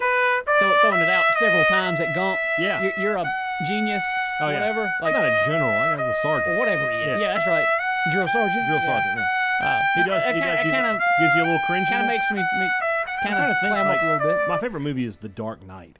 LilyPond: \new Staff \with { instrumentName = "trumpet" } { \time 4/4 \tempo 4 = 131 b'4 d''4 e''4 dis''4 | e''2. fis''4~ | fis''2. dis''4 | e''4 dis''2. |
e''4 fis''4 g''2 | fis''4 g''4 e''2 | f''4 g''2 fis''4 | e''8 fis''16 g''16 fis''4 e''4 d''4 | }